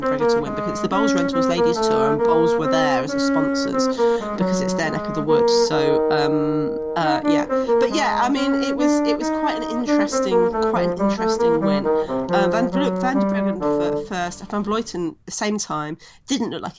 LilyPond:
\new Staff \with { instrumentName = "bassoon" } { \time 4/4 \tempo 4 = 137 c'8 ais8 gis4 cis'4 c'8 ais8 | a4 ais4 c'4 cis'4~ | cis'8 c'8 ais8 gis8 fis4 gis4 | ais4 dis2. |
dis'8 d'8 c'8 ais8 gis4 cis'4 | d'4 dis'4. d'8 c'8 ais8 | a8 f8 g8 a8 ais8 g8 dis8 c8 | f4 fis4 g4 d4 | }